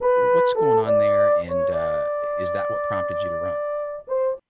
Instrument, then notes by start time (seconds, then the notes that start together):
horn
0.01 B4
0.55 A4
0.86 D5
1.47 C#5
1.73 D5
4.07 C5